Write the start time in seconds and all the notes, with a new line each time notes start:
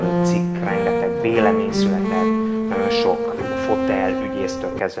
0.00 F3
0.66 A#3
1.35 A3
1.71 G3
2.03 A3
2.70 A#3
3.41 C4